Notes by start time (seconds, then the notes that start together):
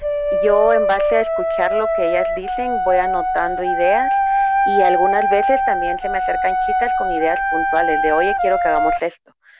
0.00 D5
1.19 E5
2.41 F#5
3.60 G5
5.99 F#5
7.19 G5
8.38 F5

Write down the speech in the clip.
yo en base a escuchar lo que ellas dicen, voy anotando ideas y algunas veces también se me acercan chicas con ideas puntuales de, oye, quiero que hagamos esto.